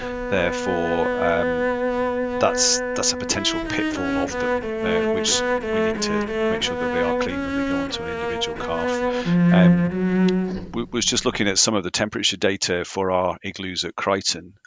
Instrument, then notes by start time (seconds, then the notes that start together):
cello
0.00 B3
3.33 E4
3.66 D#4
3.94 C#4
4.30 B3
4.62 A3
5.30 B3
5.61 A3
5.96 G#3
6.27 A3
6.64 B3
7.29 C#4
7.89 A#3
8.59 B3
9.24 F3
9.90 F#3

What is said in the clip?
Therefore, um, that's that's a potential pitfall of them, uh, which we need to make sure that they are clean when they go onto an individual calf. Um, we was just looking at some of the temperature data for our igloos at Crichton,